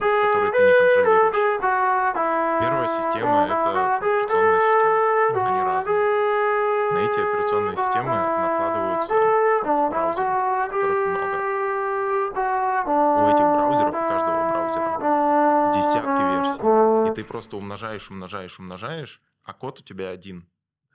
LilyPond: \new Staff \with { instrumentName = "trombone" } { \time 4/4 \tempo 4 = 112 gis'4 b'4 a'8 gis'8 fis'4 | e'2 d'8 e'8 fis'8 gis'8 | a'2 fis'4 gis'4~ | gis'2~ gis'8 fis'8 e'4~ |
e'4 a'4 d'8 e'8 fis'4 | g'2. fis'4 | d'2 e'2 | d'2 cis'4 a4 | }